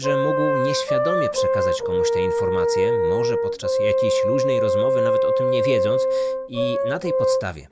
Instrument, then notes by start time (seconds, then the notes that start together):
horn
0.02 C5
0.87 D5
1.34 C5
1.80 A#4
3.62 C5
6.53 C#5
7.02 C5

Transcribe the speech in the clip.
że mógł nieświadomie przekazać komuś te informacje, może podczas jakiejś luźnej rozmowy, nawet o tym nie wiedząc, i na tej podstawie